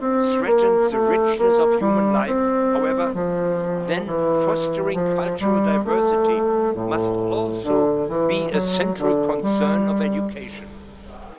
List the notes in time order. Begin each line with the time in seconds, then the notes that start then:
0.00 C4
0.46 A#3
0.90 A3
1.38 A#3
1.80 G3
2.26 C4
3.14 F3
4.06 E3
4.93 F3
5.39 G3
5.84 A3
6.74 A2
7.63 D3
8.08 E3
8.51 F#3
8.98 D3
9.42 G3